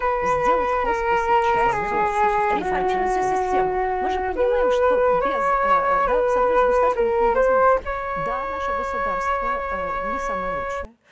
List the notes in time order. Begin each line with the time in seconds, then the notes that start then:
0.00 B4
0.85 A#4
1.72 G#4
2.60 F#4
4.35 B4
5.21 C#5
6.07 B4
6.95 A#4
7.34 C5
7.84 C#5